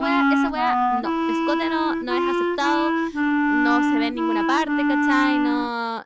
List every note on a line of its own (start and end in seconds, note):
0.00 0.51 C#4
0.54 1.02 B3
1.02 2.05 E4
2.06 2.58 F4
2.59 3.11 E4
3.12 4.13 D4
4.13 4.64 E4
4.64 5.67 D4